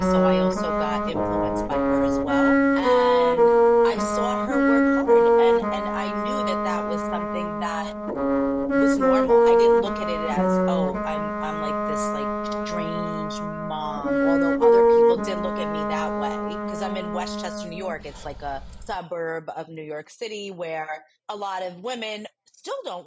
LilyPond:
\new Staff \with { instrumentName = "bassoon" } { \time 4/4 \tempo 4 = 107 fis4 gis4 gis,4 cis4 | cis'4 b4 ais4 gis4 | cis'4 ais4 gis2~ | gis2~ gis8 cis4 cis'8 |
c'8 ais4 gis4 fis4 gis8~ | gis1~ | gis4 cis'4 ais4 gis4~ | gis1 | }